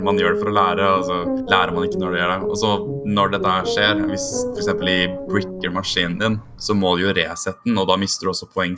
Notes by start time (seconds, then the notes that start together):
0.00 G#3
0.96 C#4
1.23 C4
1.47 A#3
1.69 G#3
1.91 F#3
2.40 G#3
2.86 C#3
3.38 F#3
3.63 A#3
3.85 D#4
4.07 C#4
4.32 B3
4.54 G#3
4.80 C#4
5.26 F#3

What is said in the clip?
Man gjør det for å lære, og så lærer man ikke når du gjør det. Og så, når dette her skjer, hvis f.eks. i bricker maskinen din, så må du jo resette den, og da mister du også poeng